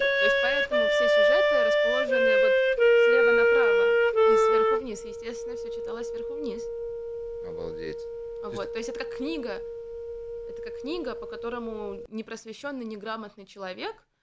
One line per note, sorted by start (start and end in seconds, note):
0.00 0.69 C#5
0.71 2.08 D5
2.08 2.77 C5
2.77 4.13 A#4
4.13 4.82 A4
4.82 12.06 A#4